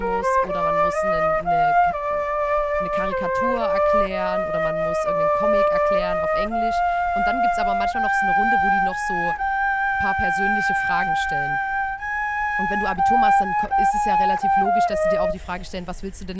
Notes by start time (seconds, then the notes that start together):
0.00 A#4
0.21 C5
0.48 D5
0.94 D#5
1.44 F5
1.92 D5
3.10 C5
3.59 D5
4.09 D#5
5.05 D5
5.99 D#5
6.50 F5
7.93 G5
8.88 G#5
9.37 G5
11.98 G#5
12.97 G5
13.42 G#5
13.70 G5
13.90 G#5
14.41 G5
14.64 F5
14.88 D#5